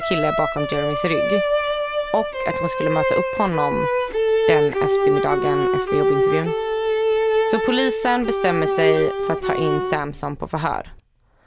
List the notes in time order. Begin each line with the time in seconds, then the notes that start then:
0.00 E5
0.56 D5
2.32 C5
3.51 B4
4.12 A4
4.73 G4
5.28 F#4
5.87 G4
6.44 A4
8.24 G4
9.41 F#4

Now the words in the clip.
kille bakom Jeremys rygg och att hon skulle möta upp honom den eftermiddagen efter jobbintervjun. Så polisen bestämmer sig för att ta in Samson på förhör.